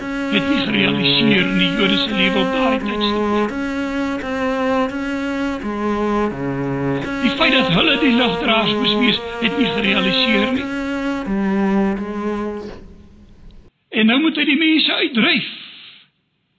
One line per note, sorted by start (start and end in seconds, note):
0.00 0.67 C#4
0.67 1.38 C#3
1.38 2.08 C#4
2.10 2.80 C4
2.81 3.49 G#3
3.49 4.19 C#4
4.21 4.90 C4
4.90 5.60 C#4
5.62 6.30 G#3
6.30 7.01 C#3
7.04 7.37 C#4
7.37 7.73 C4
7.74 8.44 A#3
8.44 9.13 G#3
9.13 9.84 A#3
9.84 10.55 C4
10.57 11.26 C#4
11.26 11.96 G3
11.97 12.68 G#3